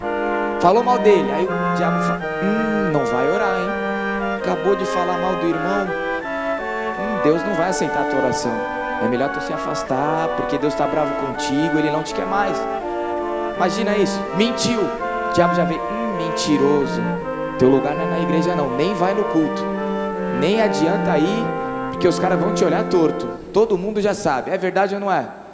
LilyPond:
<<
  \new Staff \with { instrumentName = "clarinet" } { \time 4/4 \tempo 4 = 82 ais'4 dis''4 f''4 g''4 | f''4 g''8. f''16 dis''4. f''8 | g''8 a''4. gis''8 fis''4 g''8~ | g''8 fis''8 e''8 d''4 e''4 fis''8~ |
fis''8 e''4 d''2 e''8~ | e''8 f''4 d''8 c''8 ais'4 c''8~ | c''4. d''2 c''8 | ais'2 a'2 | }
  \new Staff \with { instrumentName = "flute" } { \time 4/4 f'4 ais'4 c''8 d''8 dis''4 | d''2 c''4. cis''8 | b'8 e''8 cis''8 d''8 e''8 a'4 b'8~ | b'8 cis''4 b'4 a'4.~ |
a'4 g'8 f'4 ais'4.~ | ais'8 c''4 ais'2~ ais'8 | a'16 g'16 a'4 ais'4. d'4 | g'2 f'2 | }
  \new Staff \with { instrumentName = "trombone" } { \time 4/4 d'4 dis'4 gis'4 ais'4~ | ais'2~ ais'8 gis'4. | g'8 e'8 fis'4 e'8 d'4.~ | d'8 cis'4 fis'4 e'4 d'8~ |
d'8 cis'4 d'4 g'4.~ | g'8 f'2~ f'8 dis'16 d'16 c'8~ | c'8 f'2 g'8 a'4 | d'4 c'2. | }
  \new Staff \with { instrumentName = "cello" } { \time 4/4 gis4 g4 f4 dis4 | ais4 g4 c'4. d'8 | e'8 cis'8 a8 b8 cis'8 d'4 b8~ | b8 ais4 b4 cis'4 d'8~ |
d'8 a4 ais8 a8 g4 c'8 | ais8 a8 f8 ais8 a8 g8 f8 dis8~ | dis8 f4 ais8 a8 g4 fis8 | g8 f8 e8 c8 f2 | }
>>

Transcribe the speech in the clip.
Falou mal dele. Aí o diabo fala: Hum, não vai orar, hein? Acabou de falar mal do irmão. hum, Deus não vai aceitar a tua oração. É melhor tu se afastar, porque Deus está bravo contigo, Ele não te quer mais. Imagina isso, mentiu. O diabo já veio, hum, mentiroso. Teu lugar não é na igreja, não, nem vai no culto, nem adianta ir, porque os caras vão te olhar torto. Todo mundo já sabe, é verdade ou não é?